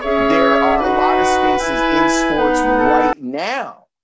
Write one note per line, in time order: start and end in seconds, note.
0.00 0.79 C#4
0.00 0.80 G#4
0.00 0.78 C#5
0.00 0.81 E5
0.79 1.57 D#4
0.79 1.58 F#4
0.79 2.74 B4
0.79 1.59 F#5
1.59 2.35 E4
1.59 2.37 G#5
2.35 3.13 B3
2.35 3.12 D#4
2.35 3.13 F#5
2.77 3.13 A4